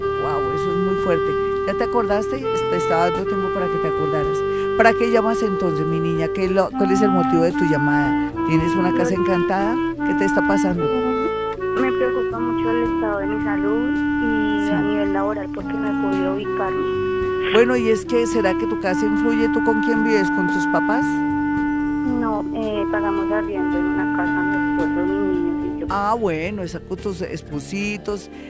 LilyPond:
\new Staff \with { instrumentName = "clarinet" } { \time 4/4 \tempo 4 = 74 g'2. a'4 | g'1~ | g'16 c'4 d'4 e'4 f'8 e'16~ | e'16 d'4 a'4 fis'4 e'8.~ |
e'16 d'2. cis'8.~ | cis'16 fis'2 e'4 d'8.~ | d'1 | e'4 d'2. | }